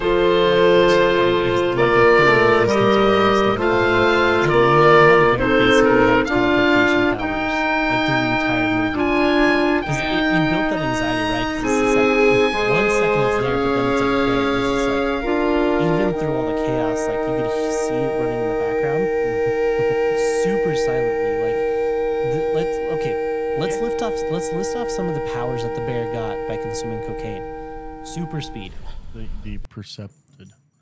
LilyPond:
<<
  \new Staff \with { instrumentName = "oboe" } { \time 4/4 \tempo 4 = 67 c''2 d''4 dis''4 | f''4 d''4 c''8 ais'8 f''4 | g''2 gis''4 g''4 | ais''4 gis''2 f''4~ |
f''2 g''2~ | g''1~ | g''1~ | g''1 | }
  \new Staff \with { instrumentName = "viola" } { \time 4/4 a'2 ais'2 | c''4 ais'4 a'4 ais'4~ | ais'1~ | ais'4 gis'4 c''4 cis''4~ |
cis''4 ais'2.~ | ais'1~ | ais'1~ | ais'1 | }
  \new Staff \with { instrumentName = "clarinet" } { \time 4/4 f'2. g'4 | f'2 dis'4 f'4 | dis'2 f'4 dis'4~ | dis'2 gis'2~ |
gis'4 f'4 dis'2~ | dis'1~ | dis'1~ | dis'1 | }
  \new Staff \with { instrumentName = "bassoon" } { \time 4/4 f2 ais8 a8 g4 | a4 ais4 c'4 d'4 | dis'2 d'4 dis'4~ | dis'4 c'4 gis4 cis'4~ |
cis'4 d'4 dis'2~ | dis'4 dis2.~ | dis1~ | dis1 | }
>>